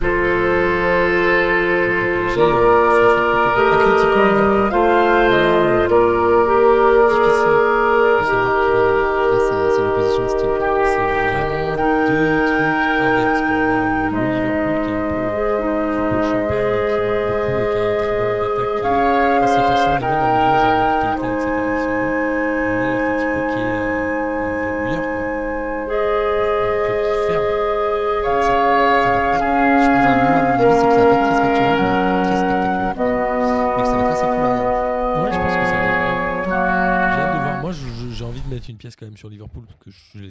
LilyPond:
<<
  \new Staff \with { instrumentName = "flute" } { \time 4/4 \tempo 4 = 51 c''2 d''4 dis''4 | f''8 dis''8 d''2 dis''4~ | dis''2 g''2 | dis''1 |
f''4 g''4 gis''2~ | gis''2 dis''2 | f''2. fis''4 | dis''2 cis''2 | }
  \new Staff \with { instrumentName = "oboe" } { \time 4/4 a'2 ais'2 | c''4 ais'2.~ | ais'4 g'4 ais'2 | c''1 |
cis''8 c''8 ais'4 c''2~ | c''1 | cis''4 gis'4 ais'2 | fis'2 gis'4 fis'4 | }
  \new Staff \with { instrumentName = "clarinet" } { \time 4/4 f'2. g'4 | f'4. g'8 gis'4 g'4~ | g'2 dis'2~ | dis'4 gis'16 dis'8. gis'2~ |
gis'4 dis'2.~ | dis'2 gis'2~ | gis'4 cis'2. | b2. ais4 | }
  \new Staff \with { instrumentName = "bassoon" } { \time 4/4 f2 ais4 a8 g8 | a4 ais2 dis4~ | dis1 | gis1 |
cis'4 dis'4 gis2~ | gis1 | cis4 cis'8 c'8 ais8 gis8 fis4 | b2 f4 fis4 | }
>>